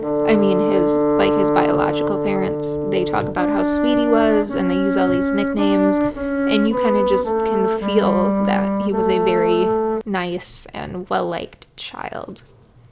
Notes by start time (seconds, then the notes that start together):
0.00 D3
3.35 D4
4.48 C#4
5.56 D4
6.14 C#4
6.70 B3
7.23 A3
7.80 G3
8.91 A3